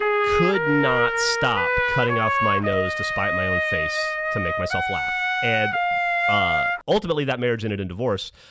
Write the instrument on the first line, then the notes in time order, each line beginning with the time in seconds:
trumpet
0.00 G#4
0.52 A#4
1.55 B4
2.08 C#5
2.63 D#5
4.70 F#5
5.72 F5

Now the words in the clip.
could not stop cutting off my nose to spite my own face to make myself laugh. And uh, ultimately, that marriage ended in divorce.